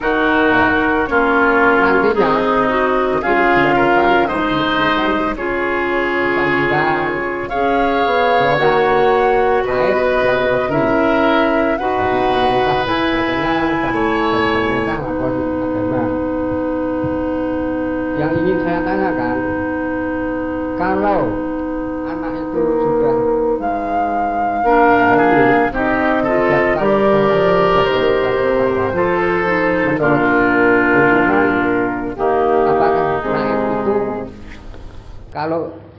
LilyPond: <<
  \new Staff \with { instrumentName = "flute" } { \time 4/4 \tempo 4 = 56 ais'4 cis''4 dis''4 f''4 | dis''4 cis''2 f''4 | fis''4 dis''4 e''4 fis''4 | gis''2 fis''2~ |
fis''1~ | fis''2 f''2 | dis''4 d''4 c''2 | ais'2 g'4 gis'4 | }
  \new Staff \with { instrumentName = "oboe" } { \time 4/4 fis'4 f'4 dis'4 gis'8 ais'8 | c''4 gis'2 cis''4~ | cis''4 b'4 ais'4 b'4~ | b'4 cis''4 b'2~ |
b'1~ | b'2. ais'8 gis'8 | g'8 a'8 ais'2 a'4 | f'2 dis'2 | }
  \new Staff \with { instrumentName = "clarinet" } { \time 4/4 dis'4 cis'4 gis'8 fis'8 f'4 | dis'4 f'2 gis'4 | fis'2 e'4 fis'4 | e'2 dis'2~ |
dis'1~ | dis'2. d'4 | dis'8 f'8 g'2 f'8 dis'8 | d'2 ais4 gis4 | }
  \new Staff \with { instrumentName = "bassoon" } { \time 4/4 dis4 ais4 c'4 cis'4 | gis4 cis2 cis'8 b8 | ais4 b4 cis'4 dis'4 | e'4 a4 b2~ |
b1~ | b4 ais4 gis4 ais4 | c'4 g8 f8 dis8 c8 f4 | ais,2 dis4 c4 | }
>>